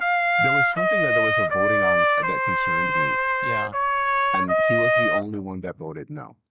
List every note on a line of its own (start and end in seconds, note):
0.00 0.74 F5
0.75 1.49 D#5
1.49 2.23 D5
2.23 3.71 C5
3.72 4.46 C#5
4.48 5.22 D#5